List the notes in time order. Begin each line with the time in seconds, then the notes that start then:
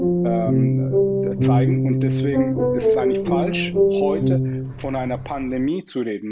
0.00 F3
0.45 C3
0.91 G3
1.38 C3
2.32 C4
2.58 B3
2.81 A3
3.00 G3
3.26 F3
3.74 G3
4.19 C3